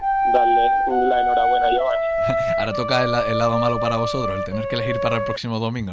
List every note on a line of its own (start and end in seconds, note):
0.00 0.90 G5
0.90 1.77 F#5
1.77 2.67 E5
2.69 4.48 D5
4.49 5.36 C#5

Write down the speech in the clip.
darle la enhorabuena a Giovanni. Ahora toca el, lado malo para vosotros, el tener que elegir para el próximo domingo.